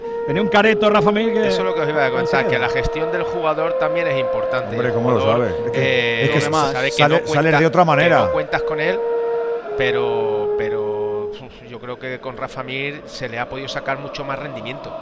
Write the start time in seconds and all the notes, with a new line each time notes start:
0.00 A#4
0.59 G#4
1.17 A#4
3.55 C5
4.69 A#4
7.88 C5
8.47 A#4
9.64 G#4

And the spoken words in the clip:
Tenía un careto Rafa Mir que... Eso es lo que os iba a ¿cuál se contar, que la gestión del jugador también es importante. Hombre, ¿cómo lo jugador, sabe? Es que- eh, es que sabe que sale- no sale cuenta- de otra que manera. no cuentas con él, pero, pero yo creo que con Rafa Mir se le ha podido sacar mucho más rendimiento.